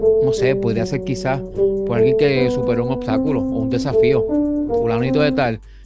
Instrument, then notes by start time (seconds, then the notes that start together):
tuba
0.00 A3
0.37 G3
0.75 F#3
1.56 G3
1.94 A3
2.34 B3
3.08 C4
3.91 A3
4.28 D4
4.69 A#3
5.05 C4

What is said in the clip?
no sé, podría ser quizás por alguien que superó un obstáculo o un desafío, fulanito de tal.